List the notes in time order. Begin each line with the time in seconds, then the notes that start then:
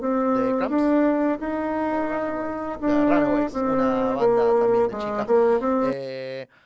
0.00 C4
0.68 D4
1.39 D#4
2.80 D4
3.53 C4
4.19 A#3
4.91 G#3
5.26 A#3
5.60 C4